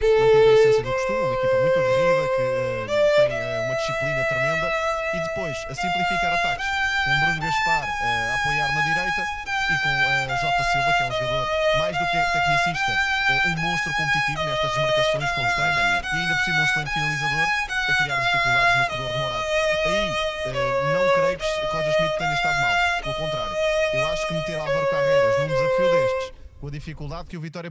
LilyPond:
\new Staff \with { instrumentName = "violin" } { \time 4/4 \tempo 4 = 73 a'4 c''2~ c''8 d''8 | e''2. f''4 | g''4 a''8 gis''2 g''8~ | g''8 f''4 dis''4 f''4 g''8~ |
g''8 gis''4 dis''4 f''4 fis''8~ | fis''8 gis''4 fis''8 f''4 dis''4~ | dis''4 cis''4 dis''4 f''4 | dis''2 cis''4 c''4 | }